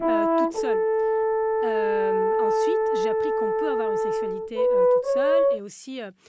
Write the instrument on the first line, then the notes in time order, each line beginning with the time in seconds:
horn
0.00 E4
0.54 A4
4.54 B4
5.03 C#5